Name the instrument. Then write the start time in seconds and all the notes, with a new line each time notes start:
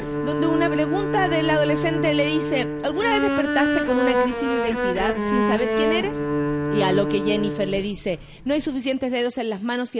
cello
0.00 D3
3.01 C#4
3.44 D4
3.86 B3
4.29 A#3
4.73 B3
4.98 A3
5.15 G#3
5.58 A3
6.03 D3